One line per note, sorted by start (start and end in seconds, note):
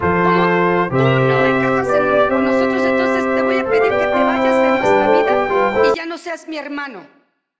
0.00 0.90 F3
0.00 0.90 F4
0.00 0.91 A4
0.00 0.93 C5
0.90 1.36 C3
0.90 3.65 G4
0.90 1.82 C5
0.90 1.85 E5
1.37 1.83 C4
1.83 2.28 B3
1.83 2.30 D5
2.28 3.65 C4
2.28 3.89 C5
2.28 3.67 E5
3.65 3.90 A3
3.65 3.76 A4
3.65 3.90 F5
3.80 4.13 G4
3.89 4.12 B3
3.89 4.35 D5
3.89 5.94 G5
4.12 4.81 C4
4.12 4.34 F4
4.34 4.80 E4
4.34 4.81 C5
4.81 5.05 G3
4.81 5.25 D4
4.81 5.02 B4
5.02 5.28 A3
5.02 5.23 C5
5.23 5.48 B3
5.23 5.48 G4
5.23 5.46 D5
5.48 5.71 G3
5.48 5.72 F4
5.48 5.72 B4
5.72 5.94 A3
5.72 5.94 E4
5.72 5.94 C5